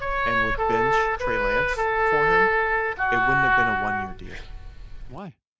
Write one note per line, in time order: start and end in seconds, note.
0.00 0.58 C#5
0.58 1.17 A4
1.19 1.76 B4
1.76 2.95 A4
2.97 4.16 F#4